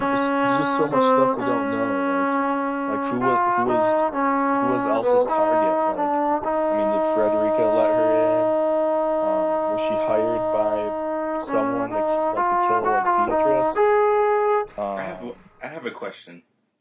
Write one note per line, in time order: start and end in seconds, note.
0.00 0.91 C#4
0.91 1.37 C4
1.39 3.20 C#4
3.20 3.66 F4
3.68 4.12 D#4
4.12 5.01 C#4
5.01 5.24 B3
5.28 5.96 D#4
5.96 6.41 D4
6.44 11.46 D#4
11.46 11.90 C#4
11.90 12.35 D#4
12.36 12.81 F4
12.84 13.05 F#4
13.05 13.28 F4
13.30 13.75 D#4
13.75 14.66 G#4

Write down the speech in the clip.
There's, just so much stuff we don't know. Like, like who who was who was Elsa's target? Like, I mean, did Frederica let her in? Um, was she hired by someone to like to kill like Beatrice? Um, I have a, I have a question.